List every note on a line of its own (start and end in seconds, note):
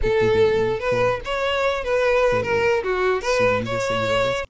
0.02 0.79 A4
0.79 1.20 B4
1.25 1.84 C#5
1.84 2.42 B4
2.42 2.83 A#4
2.83 3.21 F#4
3.21 3.62 B4
3.65 4.45 C#5